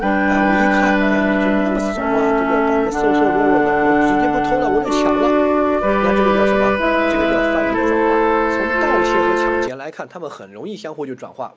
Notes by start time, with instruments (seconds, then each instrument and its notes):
0.00 bassoon G3, clarinet D4, oboe B4, flute G5
0.99 flute E5
1.94 bassoon A3, clarinet C#4, oboe A4
2.90 bassoon D3, clarinet D4, flute F#5
4.84 bassoon D4, clarinet F#4, flute D5
5.81 bassoon G3, clarinet G4, oboe B4
6.78 bassoon G#3, clarinet E4, flute E5
7.73 bassoon A3, oboe A4, flute C5
8.72 clarinet F4